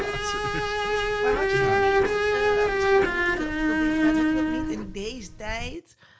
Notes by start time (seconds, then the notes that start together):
0.00 G#4
1.36 G4
2.05 G#4
2.69 G4
3.05 F4
3.37 D#4